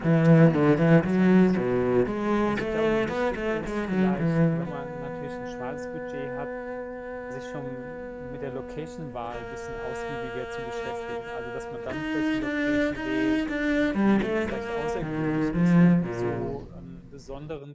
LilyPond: \new Staff \with { instrumentName = "cello" } { \time 4/4 \tempo 4 = 116 e4 d8 e8 fis4 b,4 | gis4 a4 b8 a8 gis8 fis8 | e4 b2.~ | b1~ |
b2 ais2~ | ais2. dis'4 | d'4 dis'4 d'4 g8 a8 | ais4 dis4 f4 ais,4 | }